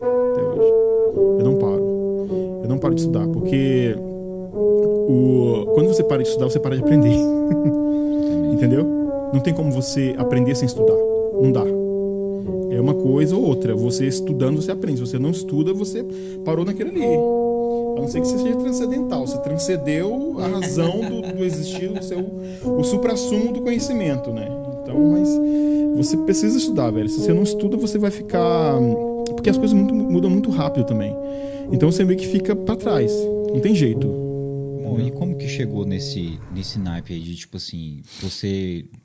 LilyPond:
\new Staff \with { instrumentName = "tuba" } { \time 4/4 \tempo 4 = 53 b8 a8 g4 fis8 e8 fis4 | gis4 a4 d'2 | cis'4 b8 a8 g4 fis4~ | fis2. ais4 |
b4 cis'4 fis2 | b4 cis'4 d'4 dis'4 | gis4 ais4 c'4 cis'4 | fis4 gis4 cis2 | }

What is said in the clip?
Até hoje. Eu não paro. Eu não paro de estudar, porque o... quando você para de estudar, você para de aprender. Entendeu? Não tem como você aprender sem estudar. Não dá. É uma coisa ou outra. Você estudando, você aprende. Se você não estuda, você parou naquele ali. A não ser que você seja transcendental. Você transcendeu a razão do, do existir, o seu o supra-sumo do conhecimento, né? Então, mas você precisa estudar, velho. Se você não estuda, você vai ficar. Porque as coisas muito- mudam muito rápido também. Então você meio que fica para trás. Não tem jeito. Bom, e como que chegou nesse, nesse naipe aí de, tipo assim, você